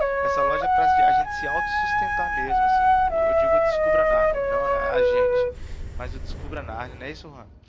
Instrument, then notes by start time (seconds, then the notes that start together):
flute
0.00 C#5
0.61 F#5
1.24 G#5
2.47 F#5
3.09 E5
3.71 D#5
4.33 C#5
4.91 B4